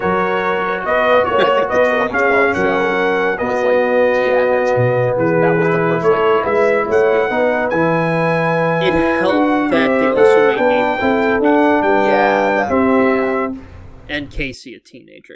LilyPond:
<<
  \new Staff \with { instrumentName = "trumpet" } { \time 4/4 \tempo 4 = 142 cis''2 dis''4 cis''4 | dis''4 f''4 fis''2 | dis''1~ | dis''16 b'2 cis''4 e''8.~ |
e''16 fis''2 gis''4.~ gis''16~ | gis''2 fis''4 e''4 | fis''4 g''2 fis''4 | g''2 e''2 | }
  \new Staff \with { instrumentName = "horn" } { \time 4/4 ais'2 b'4 cis''4 | b'8 ais'8 gis'4 ais'2 | fis'1~ | fis'16 gis'2 a'4 b'8.~ |
b'16 cis''4 b'2~ b'8.~ | b'2. c''4~ | c''4 b'4 a'2 | b'2 g'2 | }
  \new Staff \with { instrumentName = "trombone" } { \time 4/4 fis'1~ | fis'4 cis'2. | b1~ | b4~ b16 e'2~ e'8.~ |
e'4~ e'16 dis'4 e'4.~ e'16~ | e'2 fis'4 g'4 | a'4 d'4 e'4 d'4~ | d'2 c'2 | }
  \new Staff \with { instrumentName = "tuba" } { \time 4/4 fis2 b4 ais4 | b4 cis'4 fis2 | b2.~ b16 b,8.~ | b,16 e2 a4 gis8.~ |
gis16 a4 b4 e4.~ e16~ | e4 e'4 d'4 c'4 | a4 b4 c'4 d'4 | g2 c'2 | }
>>